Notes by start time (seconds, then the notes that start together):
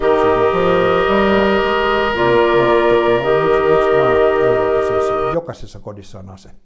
0.00 D#3 G4 A#4 D#5
0.52 F3
1.07 G3
1.63 G#3
2.14 A#3 F4 D5
3.22 D#3 G4 D#5